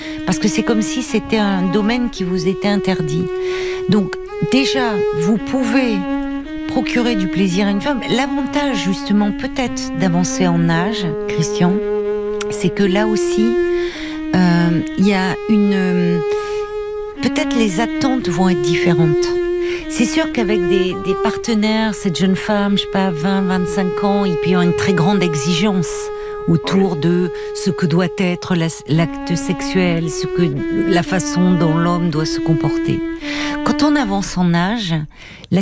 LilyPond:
\new Staff \with { instrumentName = "viola" } { \time 4/4 \tempo 4 = 56 dis'4 cis'4 fis'2 | gis'4 cis'4 dis'4 cis'4~ | cis'4 c'4 gis2 | f'4 dis'4 gis'2 |
cis'8 dis'8 f'4. dis'8 f'8 g'8 | gis'1~ | gis'2. cis'4 | fis'8 e'8 d'4 e'4 d'4 | }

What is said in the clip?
parce que c'est comme si c'était un domaine qui vous était interdit. Donc, déjà, vous pouvez procurer du plaisir à une femme. L'avantage, justement, peut-être d'avancer en âge, Christian, c'est que là aussi, euh, il y a une... euh, Peut-être les attentes vont être différentes. C'est sûr qu'avec des, des partenaires, cette jeune femme, je sais pas, 20, 25 ans, il peut y avoir une très grande exigence autour de ce que doit être la- l'acte sexuel, ce que la façon dont l'homme doit se comporter. Quand on avance en âge, la